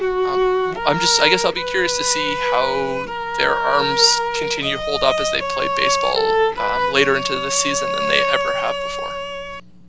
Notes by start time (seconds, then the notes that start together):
0.00 F#4
0.75 A#4
1.55 B4
3.06 A#4
4.62 D#5
5.39 C#5
6.14 A4
6.56 B4
6.94 C#5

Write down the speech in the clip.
Um, I'm just I guess I'll be curious to see how their arms continue to hold up as they play baseball um, later into the season than they ever have before.